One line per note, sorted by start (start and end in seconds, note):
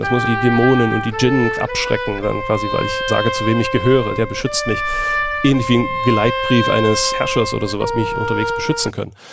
0.02 1.12 G4
1.12 1.67 A4
1.67 2.21 B4
2.21 4.43 C5
4.43 5.52 D5
5.52 7.74 C5
7.79 8.90 A#4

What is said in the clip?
Das muss die Dämonen und die Djinnen abschrecken, dann quasi, weil ich sage, zu wem ich gehöre. Der beschützt mich ähnlich wie ein Geleitbrief eines Herrschers oder sowas mich unterwegs beschützen können.